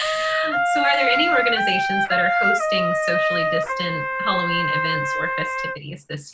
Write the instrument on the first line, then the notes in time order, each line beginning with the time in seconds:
trumpet
0.00 D#5
0.51 F5
1.55 G5
2.09 F5
2.59 D#5
3.68 C5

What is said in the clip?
so, are there any organizations that are hosting socially distant Halloween events or festivities this